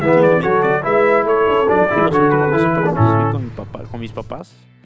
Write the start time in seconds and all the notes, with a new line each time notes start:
0.00 E3 B3 G#4 E5
0.22 D5
0.40 F#3 F#4 A4 C#5
0.62 D5
0.82 G#3 E4 B4 E5
1.24 A3 A4 C#5
1.47 C#4
1.67 F#3 D4 D5
1.90 E3 E4 G#4
2.08 D3 F#4 A4 C#5
2.30 B4
2.52 E3 E4
2.75 G#4
2.85 D4
2.93 A2 C#4 E4 A4